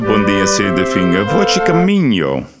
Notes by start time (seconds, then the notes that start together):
0.00 G3 G4 B4 D5
0.61 C4 C5 E5
1.24 B3 A4 F5
1.57 A3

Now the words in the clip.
bon dia, senhor de Vinger. Voce caminho.